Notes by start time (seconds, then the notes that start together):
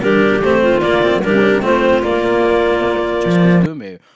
0.00 G3 D4 G4 A#4
0.42 A3 C4 C5
0.61 F4
0.80 A#3 D5
1.02 C4
1.21 G3 D4 G4 A#4
1.61 A3 C4 F4 C5
2.02 A#3 D5
3.25 F3